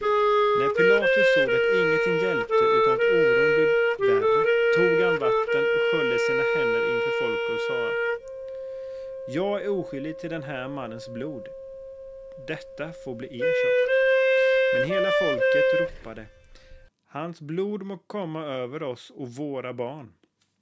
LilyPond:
\new Staff \with { instrumentName = "clarinet" } { \time 4/4 \tempo 4 = 121 gis'4. ais'8 c''4 ais'4~ | ais'4 a'4 ais'2 | g'8 a'8 ais'4. a'8 ais'4~ | ais'1~ |
ais'8 c''2.~ c''8~ | c''1~ | c''2. b'4 | c''2 d''4 c''4 | }